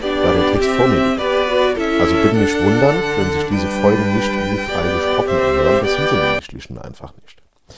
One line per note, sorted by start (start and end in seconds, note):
0.00 0.58 B3
0.00 0.61 D4
0.00 1.17 G4
0.00 0.59 D5
0.58 1.17 C4
0.58 1.18 C4
0.58 1.17 E5
1.17 1.76 B3
1.17 1.47 G4
1.17 1.74 B4
1.17 1.75 D5
1.47 1.76 F#4
1.74 2.33 C#4
1.74 2.34 E4
1.74 3.49 A4
1.74 2.34 E5
2.33 2.92 D4
2.33 4.67 D4
2.33 3.50 F#5
2.92 3.50 D3
3.50 4.68 G3
3.50 4.67 B4
3.50 5.25 G5
4.67 5.26 B3
4.67 6.39 G4
4.67 5.26 D5
5.26 5.83 C4
5.26 5.83 C5
5.26 5.84 E5
5.83 6.39 B3
5.83 6.39 D5
5.83 6.39 G5